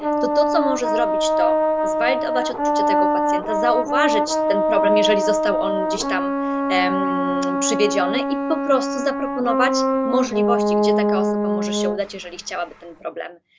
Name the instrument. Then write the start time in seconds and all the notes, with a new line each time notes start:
trombone
0.00 D4
0.81 D#4
2.57 D4
3.43 D#4
3.86 D4
4.28 D#4
6.01 C#4
9.43 C4
10.29 G#3